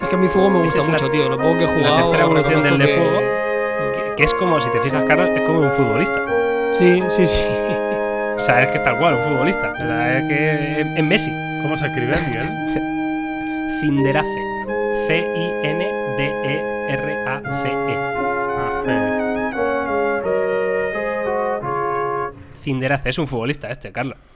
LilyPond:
<<
  \new Staff \with { instrumentName = "trumpet" } { \time 4/4 \tempo 4 = 86 cis''2 dis''4 f''4 | dis''2 cis''4 dis''4 | f''4 g''4 gis''2 | f''2 g''2~ |
g''1 | ais''4 gis''2.~ | gis''4 f''4. fis''8 gis''8 fis''16 gis''16 | fis''8 f''8 dis''2 cis''4 | }
  \new Staff \with { instrumentName = "horn" } { \time 4/4 gis'4 ais'4 gis'4. ais'8 | c''2 ais'4 gis'4~ | gis'4 ais'4 c''2~ | c''4 ais'2.~ |
ais'1~ | ais'4 c''2.~ | c''4 gis'2. | cis''2 c''4 gis'4 | }
  \new Staff \with { instrumentName = "trombone" } { \time 4/4 f'2 dis'4 f'8 g'8 | gis'2 f'4 dis'4 | cis'2 dis'2~ | dis'4 d'4 dis'2~ |
dis'1~ | dis'1~ | dis'4 cis'4 f'4 dis'4 | cis'4 ais'4 gis'8 fis'8 f'4 | }
  \new Staff \with { instrumentName = "tuba" } { \time 4/4 cis'8 c'8 ais4 c'4 cis'4 | gis2 ais4 c'4 | cis'4 ais4 gis2~ | gis4 ais4 dis2~ |
dis2 dis'2 | g4 gis2.~ | gis4 cis4 cis'4 c'4 | ais8 gis8 fis4 gis4 cis4 | }
>>